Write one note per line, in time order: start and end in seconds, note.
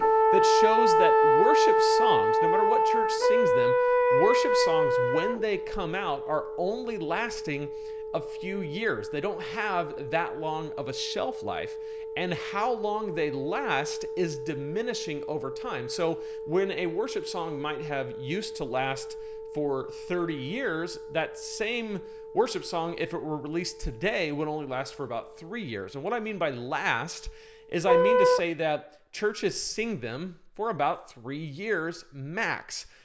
0.00 3.20 A4
3.20 5.35 B4
5.36 27.86 A4
27.86 28.39 B4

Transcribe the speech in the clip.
that shows that worship songs, no matter what church sings them, worship songs, when they come out, are only lasting a few years. They don't have that long of a shelf life. And how long they last is diminishing over time. So when a worship song might have used to last for 30 years, that same worship song, if it were released today, would only last for about three years. And what I mean by last is I mean to say that churches sing them for about three years max.